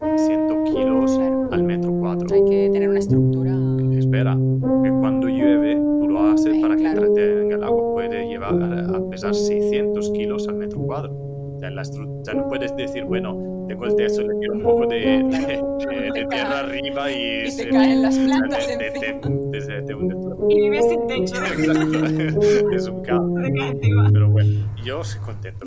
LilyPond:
\new Staff \with { instrumentName = "tuba" } { \time 4/4 \tempo 4 = 78 dis'4 c'4 f4 g4 | c2 c'4 d'4 | dis'4 gis4 ais4 f8 fis8 | gis2 cis2 |
cis'4 fis4 gis4 ais8 c'8 | cis'2. c'4 | cis'4 cis4 fis8 gis8 ais8 fis8 | dis4 gis8 fis8 f8 cis8 gis,4 | }